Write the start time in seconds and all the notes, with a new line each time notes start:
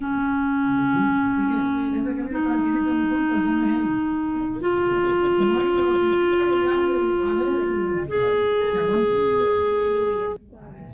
0.00 C#4
2.30 D#4
4.60 F4
8.07 G#4